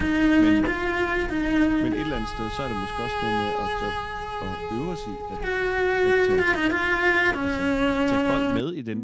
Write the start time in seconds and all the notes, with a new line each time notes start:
0.00 D#4
0.66 F4
1.29 D#4
1.92 G#4
5.43 F#4
6.38 F4
6.54 D#4
6.70 F4
7.34 C#4